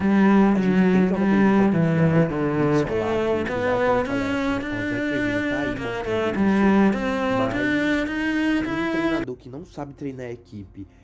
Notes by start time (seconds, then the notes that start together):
0.00 G3
0.56 F#3
1.15 G3
1.72 E3
2.29 D3
2.88 A3
3.48 B3
4.05 C#4
4.61 D4
5.77 A#3
6.04 A3
6.35 G3
6.93 C4
7.51 D4
8.06 D#4
8.65 E4